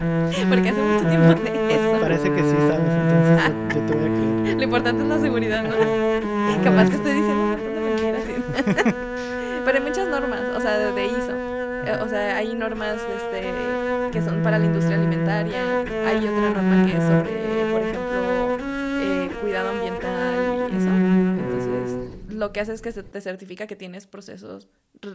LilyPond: \new Staff \with { instrumentName = "cello" } { \time 4/4 \tempo 4 = 87 e8 fis8 gis8 e8 a4 d4 | e4 a,2. | a4 gis8 fis8 gis4 a4 | b1~ |
b2~ b8 ais4 b8~ | b8 e2 b8 a8 gis8 | fis8 e8 a4 b4 cis'4 | ais4 b4 fis4 b,4 | }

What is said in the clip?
porque hace mucho tiempo de pues eso. parece que sí sabes, entonces yo, te voy a creer. Lo importante es la seguridad, ¿no? Capaz que estoy diciendo un montón de mentiras. Pero hay muchas normas, o sea, de ISO. Eh, o sea, hay normas de este, que son para la industria alimentaria. Hay otra norma que es sobre, por ejemplo, eh, cuidado ambiental y eso. Entonces, lo que hace es que se te certifica que tienes procesos,